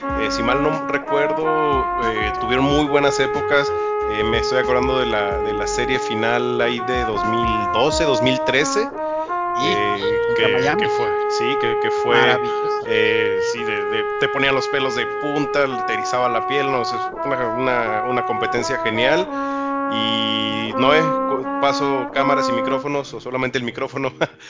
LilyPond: \new Staff \with { instrumentName = "trombone" } { \time 4/4 \tempo 4 = 84 cis'4. dis'8 f'4 fis'4 | gis'1~ | gis'4. fis'8 f'4 dis'4 | cis'8 dis'8 f'4 ais'4 gis'4~ |
gis'2 ais'4 gis'4~ | gis'2 fis'2 | e'4 fis'4 e'8 dis'8 cis'4~ | cis'4 c'4 cis'4 c'4 | }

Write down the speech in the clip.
eh, si mal no recuerdo, eh, tuvieron muy buenas épocas. me estoy acordando de la, de la serie final ahí de 2012, 2013 eh, que, fue, sí, que, fue, eh, sí, te ponían los pelos de punta, te erizaba la piel, no, es una, una, competencia genial. Y Noé, paso cámaras y micrófonos o solamente el micrófono.